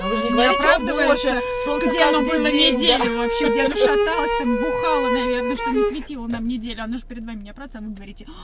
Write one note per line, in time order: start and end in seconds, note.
0.00 0.74 C#5
0.78 2.97 B4
2.97 3.71 A#4
3.74 4.10 G#4
4.10 4.44 A#4
4.44 5.55 B4
5.56 5.74 A#4
5.74 5.92 G#4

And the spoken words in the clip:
Оно Вы же не говорите, о боже, солнце где оно было день, да. неделю вообще, где оно шаталось, там бухало, наверное, что не светило нам неделю. Оно же перед вами не оправдывается, а вы говорите,